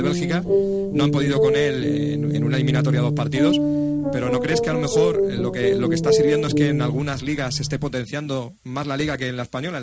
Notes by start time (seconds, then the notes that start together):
0.00 F3
0.47 G3
0.91 D3
1.34 A3
1.78 D3
3.35 D4
4.02 C#4
4.26 B3
4.50 A#3
4.70 B3
4.91 A3
5.13 G3
5.37 F#3
5.61 G3
5.81 E3
6.03 A3
6.49 D3